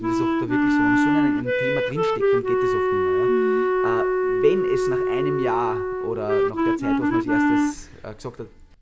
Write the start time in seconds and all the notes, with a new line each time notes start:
0.00 E4
0.46 D4
1.44 B4
1.94 A4
2.19 G4
2.41 F#4
6.26 G4
6.53 E4
6.78 C#4
6.99 D4
7.10 E4
7.24 D4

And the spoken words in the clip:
Und das ist oft da wirklich so. Wenn man so in einem, in einem Thema drinsteckt, dann geht es oft nicht mehr. Ja? Mhm. Äh, wenn es nach einem Jahr oder nach der Zeit, was man als erstes äh, gesagt hat,